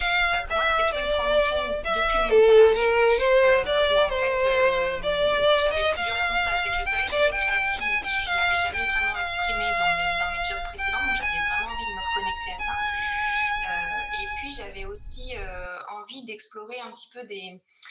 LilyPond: \new Staff \with { instrumentName = "violin" } { \time 4/4 \tempo 4 = 131 f''4 e''4 d''2 | e''4 a'4 ais'4 c''4 | d''4 c''2 d''4~ | d''8 dis''8 f''2 g''8 d''8 |
g''4 gis''8 g''8 f''4 g''4 | f''2.~ f''8 g''8~ | g''8 gis''4 ais''2 gis''8~ | gis''1 | }